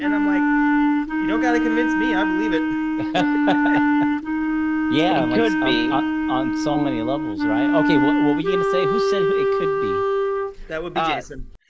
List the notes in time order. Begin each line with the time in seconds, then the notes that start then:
0.00 D4
1.06 D#4
3.15 D4
4.22 D#4
7.36 D4
8.42 G4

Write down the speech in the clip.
And I'm like, You don't got to convince me. I believe it. yeah, It like, could on- be. on, on so many levels, right? Okay, what what were you gonna say? Who said it could be? That would be Uh, Jason.